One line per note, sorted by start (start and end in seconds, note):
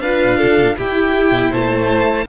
0.00 0.75 D4
0.00 0.77 F4
0.00 0.37 B4
0.00 0.75 F5
0.37 0.75 A4
0.77 2.26 E4
0.77 1.52 E4
0.77 1.50 G4
0.77 1.52 G5
1.50 2.26 A3
1.50 2.25 C5
1.50 2.26 A5